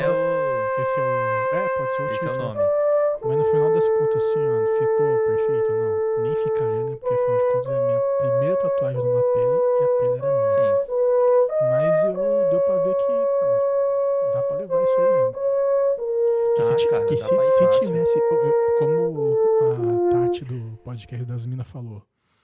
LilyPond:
\new Staff \with { instrumentName = "horn" } { \time 4/4 \tempo 4 = 94 c''1 | d''4 a'2.~ | a'2. b'4 | cis''2 b'2 |
cis''4 b'4 dis''4 cis''4~ | cis''2. c''4 | cis''4 ais'2 c''4 | ais'2 a'4 f'4 | }